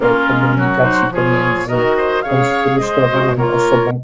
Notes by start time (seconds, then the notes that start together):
0.00 A#3 C#4 F4 A#4
0.28 G#3
0.55 F#3 F#4
0.80 D#4 C5
1.10 F3 F4 G#4 C#5
1.68 D#3 F#4 A#4 D#5
1.97 C5
2.21 C#3 G#4 C#5 F5
2.77 G#3 C5 D#5
3.08 F#4
3.36 A#3 F4 A#4 C#5